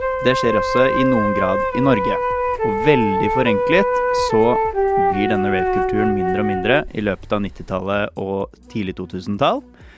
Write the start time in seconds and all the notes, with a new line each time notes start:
0.00 C5
1.71 B4
2.58 A4
3.44 B4
4.29 A4
4.73 G4
5.12 F#4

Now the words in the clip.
Det skjer også i noen grad i Norge. Og veldig forenklet så blir denne rave-kulturen mindre og mindre i løpet av 90-tallet og tidlig 2000-tall,